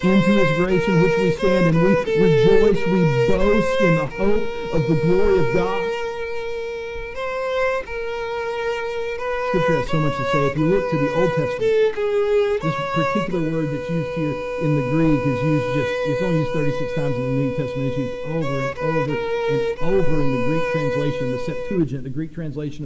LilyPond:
\new Staff \with { instrumentName = "violin" } { \time 4/4 \tempo 4 = 88 c''4 ais'4 c''8 b'8 a'4 | ais'4 c''4 ais'2~ | ais'2~ ais'8 c''4 ais'8~ | ais'4. b'4 cis''4 b'8~ |
b'4 a'8 gis'4 cis''4 b'8~ | b'1~ | b'2. cis''8 b'8 | ais'4 b'2. | }